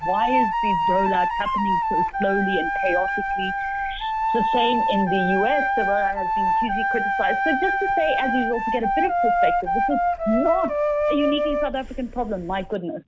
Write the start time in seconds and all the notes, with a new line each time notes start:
0.00 A5
0.51 A#5
1.05 A5
1.29 A#5
1.44 C6
1.57 A#5
1.83 A5
2.12 G5
3.99 A5
5.06 G5
6.14 A5
6.67 G5
8.52 A5
8.82 G5
9.08 F5
9.65 G5
9.89 F5
10.17 E5
10.68 D5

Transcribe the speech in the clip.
Why is the rollout happening so slowly and chaotically? The same in the US. The rollout has been hugely criticized. So just to say, as usual, to get a bit of perspective, this is not a uniquely South African problem, my goodness.